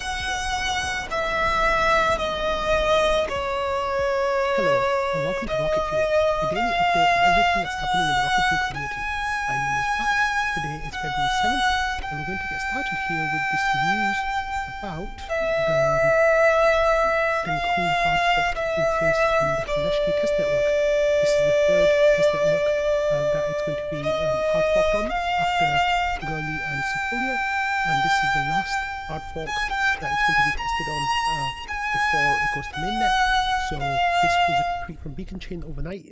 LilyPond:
\new Staff \with { instrumentName = "violin" } { \time 4/4 \tempo 4 = 55 fis''4 e''4 dis''4 cis''4~ | cis''4 dis''4 f''4 fis''4 | gis''2 fis''4 g''4~ | g''2 e''2 |
f''4 e''4 d''2~ | d''2 dis''4 f''4 | g''2. gis''16 g''16 gis''8 | ais''4 gis''4 fis''4 f''4 | }